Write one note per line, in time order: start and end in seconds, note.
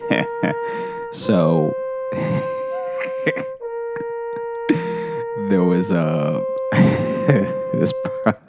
0.00 1.19 A#4
1.21 3.61 C5
3.61 6.01 A#4
6.01 8.38 C5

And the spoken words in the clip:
so there was a this.